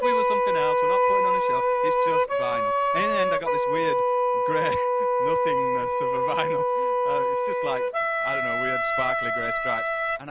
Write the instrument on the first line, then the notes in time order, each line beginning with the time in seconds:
saxophone
0.00 B4
2.27 C#5
3.44 B4
7.92 E5